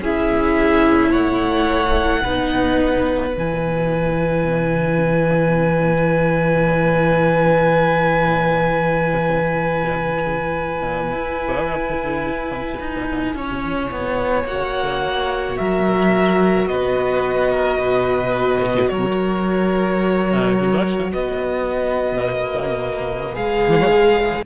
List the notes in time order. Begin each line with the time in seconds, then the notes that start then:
0.00 C#4 E4 G#4 E5
1.09 A3 C#5 F#5
2.23 B3 D#4 B4
3.32 E3 E4 G#5
11.10 E4
12.80 D#4
13.34 C#4 C#5
13.91 B3
14.44 A#3 F#4 F#5
15.56 F#3 A#4 E5
16.66 B3 B4 D#5
17.50 A#4
17.78 B2 B4
18.88 F#3 A#4 C#5
21.11 B3 B4 D#5
22.24 A#3
23.34 G#3 G#4 F5